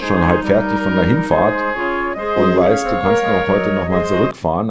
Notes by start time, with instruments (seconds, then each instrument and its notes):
0.00 bassoon G#3, clarinet D#4, oboe G#4, flute C5
0.42 bassoon G3, oboe A#4, flute A#4
1.29 bassoon G#3, oboe G#4, flute C5
1.74 bassoon C#3, clarinet F4, flute C#5
2.13 bassoon G#3, clarinet G#4, oboe C5, flute D#5
2.59 bassoon C#4, oboe C#5, flute F5
2.84 bassoon C4
3.02 bassoon A#3, clarinet A#4
3.22 bassoon G#3
3.46 bassoon F#3, flute D#5
3.87 bassoon G#3, clarinet G#4, oboe C5
4.09 clarinet F#4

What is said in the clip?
schon halb fertig von der Hinfahrt und mhm. weißt, du kannst noch heute noch mal zurückfahren.